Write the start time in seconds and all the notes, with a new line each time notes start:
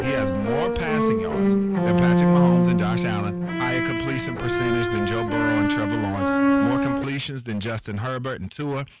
0.00 C4
0.44 A#3
0.87 A3
1.33 G3
1.75 F3
3.47 E4
4.39 F4
5.27 D4
6.14 C#4